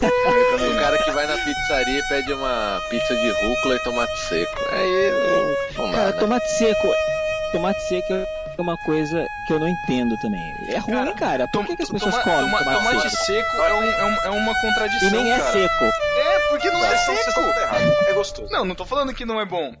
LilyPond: \new Staff \with { instrumentName = "violin" } { \time 4/4 \tempo 4 = 105 b'4 dis''4 fis''2 | dis''1 | cis''2 dis''2~ | dis''2. gis''4~ |
gis''1~ | gis''4 fis''2 e''4~ | e''4 fis''4 g''8 fis''8 e''4 | d''4 f''4 e''4 d''4 | }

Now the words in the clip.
Aí também o não. cara que vai na pizzaria e pede uma pizza de rúcula e tomate seco. Aí não dá, cara, né? tomate seco tomate seco é uma coisa que eu não entendo também. É ruim, cara. cara. Por que, que as pessoas toma, comem toma, tomate, tomate seco? seco é, um, é, um, é, uma contradição, E nem é cara. seco. É, porque não, não é seco. É gostoso. Não, não tô falando que não é bom.